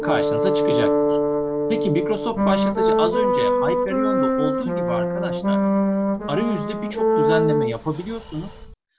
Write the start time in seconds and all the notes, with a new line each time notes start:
0.00 D3
2.35 G3
2.74 A3
3.09 B3
3.88 C4
4.64 F3
5.41 G3
6.17 G#3
6.94 A3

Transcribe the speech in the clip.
karşınıza çıkacaktır. Peki Microsoft başlatıcı az önce Hyperion'da olduğu gibi arkadaşlar arayüzde birçok düzenleme yapabiliyorsunuz